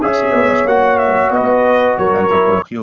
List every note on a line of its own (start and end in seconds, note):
0.00 0.33 C#4
0.00 0.67 G#4
0.00 1.34 C#5
0.00 0.67 E5
0.33 0.65 B3
0.65 1.30 A#3
0.65 2.30 F#4
0.65 0.98 F#5
0.98 1.30 E5
1.30 1.95 B3
1.30 1.98 B4
1.30 1.97 D#5
1.97 2.62 F#3
1.97 2.62 A#4
1.97 2.62 C#5
2.30 2.62 E4